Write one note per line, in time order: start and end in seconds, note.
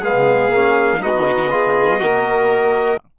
0.00 0.49 G#3
0.00 0.52 B3
0.00 0.98 G#4
0.00 1.02 F5
0.49 0.98 A#3
0.49 0.98 C#4
0.98 2.01 B3
0.98 1.48 D#4
0.98 1.51 F#4
0.98 2.98 D#5
1.50 1.99 F4
1.50 2.01 G#4
1.99 2.98 A#3
1.99 2.98 F#4
1.99 2.98 A#4